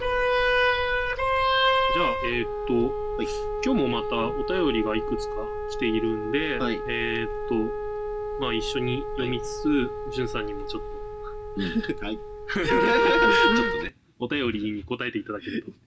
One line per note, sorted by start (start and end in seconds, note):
0.00 1.15 B4
1.17 2.30 C5
2.30 12.68 G#4
12.68 13.83 A#4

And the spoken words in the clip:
じゃあ、えーっと、はい今日もまたお便りがいくつか来ているんで、はいえーっと、まあ一緒に読みつつ、じゅんさんにもちょっとうんはい。ちょっとね、お便りに答えていただけると。